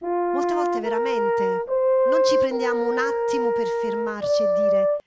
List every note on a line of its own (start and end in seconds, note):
0.01 0.83 F4
0.83 1.66 A#4
1.67 2.50 C5
2.50 4.17 A#4
4.20 5.00 D5